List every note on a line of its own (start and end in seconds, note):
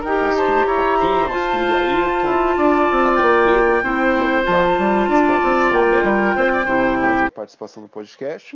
0.00 0.66 D#4
0.00 0.32 A#4
0.00 0.35 G5
0.07 1.31 G4
0.36 0.66 C5
0.36 0.65 A5
0.65 1.29 E4
0.65 0.98 C#5
0.65 1.27 A#5
0.99 2.57 C5
1.27 3.83 F4
1.27 2.24 F4
1.27 3.16 A5
2.24 2.56 E4
2.56 2.88 D4
2.56 3.83 D5
2.91 3.21 C4
3.16 3.82 A#3
3.16 4.42 G5
3.82 4.46 C4
3.82 4.43 E4
3.82 5.09 C5
4.43 4.78 F3
4.43 6.64 F4
4.43 5.71 A5
4.78 5.07 G3
5.07 5.39 D4
5.07 6.04 D5
5.43 5.72 C4
5.72 6.03 A#3
5.72 7.29 G5
6.03 6.34 G3
6.03 6.35 A#4
6.35 6.65 C4
6.35 6.51 C5
6.52 6.65 D5
6.65 7.29 C3
6.65 7.29 E4
6.65 6.97 C5
7.01 7.29 G4